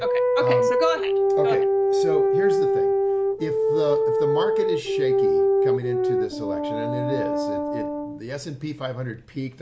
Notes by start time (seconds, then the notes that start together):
0.00 B4
0.95 G4
3.38 A4
4.85 G4
5.80 F#4
6.30 D4